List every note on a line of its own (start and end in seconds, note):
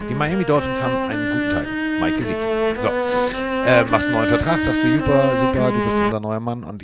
0.00 0.26 G#3
0.27 0.55 A#3
0.56 1.11 C4
1.11 1.64 D4
1.64 2.20 D#4
2.23 2.75 A3
2.75 3.31 B3
3.32 3.87 C4
3.88 4.44 D4
4.44 4.99 D#4
4.99 5.55 C4
5.57 6.12 G#3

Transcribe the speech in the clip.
Die Miami Dolphins haben einen guten Titan, Mike Gesicki. So, äh, machst einen neuen Vertrag, sagst du, super, super, du bist unser neuer Mann und